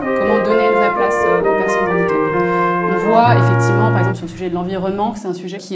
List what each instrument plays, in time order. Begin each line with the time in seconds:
0.00 tuba C4, trombone G4, horn C5, trumpet D#5
0.27 tuba A#3
0.47 tuba A3, trombone F4, trumpet F5
0.95 tuba A#3, horn A#4, trumpet D5
1.20 tuba A3
1.40 tuba G3, trombone D#4, trumpet D#5
1.66 trombone F4
1.85 tuba F3, trombone G4, trumpet D5
2.06 tuba D#3, trumpet C5
2.32 tuba F3, trombone F4
2.79 horn A4
3.04 trombone D#4
3.23 tuba A#2, trombone C#4, horn F4, trumpet A#4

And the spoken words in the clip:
comment donner une vraie place euh, aux personnes handicapées. On voit effectivement, par exemple, sur le sujet de l'environnement, que c'est un sujet qui